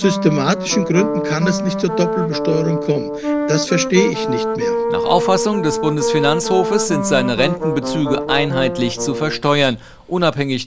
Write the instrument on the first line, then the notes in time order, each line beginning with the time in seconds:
bassoon
0.00 G3
0.45 F#3
0.68 E3
0.91 D3
1.38 G3
1.86 A3
2.29 D3
3.21 D4
3.67 C4
3.94 A#3
4.12 A3
4.58 A#3
5.50 A3
5.98 A#3
6.42 A3
6.87 G3
7.35 F3
7.59 D#3
7.80 C3
8.03 D3
8.25 D#3
8.48 F3
8.94 A#2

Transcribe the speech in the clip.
systematischen Gründen kann es nicht zur Doppelbesteuerung kommen. Das verstehe ich nicht mehr. Nach Auffassung des Bundesfinanzhofes sind seine Rentenbezüge einheitlich zu versteuern, unabhängig